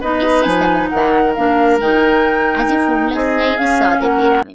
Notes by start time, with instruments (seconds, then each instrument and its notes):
0.00 bassoon B3, clarinet D#4, oboe B4, flute D#5
0.42 bassoon F3, flute G#5
0.89 bassoon D#3, oboe A#4, flute F#5
1.34 bassoon A#3, clarinet D4, flute F5
1.80 bassoon D#3, clarinet D#4, flute G5
2.67 bassoon D#4
3.13 bassoon C4, oboe G#4, flute D#5
3.57 clarinet C#4, bassoon C#4, flute F5
4.00 bassoon A#3, oboe A#4, flute F#5